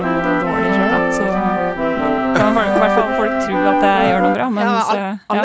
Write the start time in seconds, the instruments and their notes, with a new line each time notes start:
0.00 bassoon C4, clarinet E4, oboe G4, flute E5
0.21 bassoon B3, clarinet D4
0.41 bassoon A3, clarinet C4, oboe A4
0.67 bassoon G3
0.88 bassoon F3, flute D5
1.31 bassoon G3, clarinet B3, oboe G4
1.54 bassoon F3
1.75 bassoon E3, clarinet C4, flute E5
1.98 bassoon D3
2.20 bassoon C3
2.60 bassoon G3, clarinet B3, flute D5
3.03 clarinet C4, bassoon C4, flute E5
3.49 bassoon B3, clarinet D4, flute G5
3.91 bassoon A3, clarinet C4, flute F5
4.16 bassoon B3, clarinet D4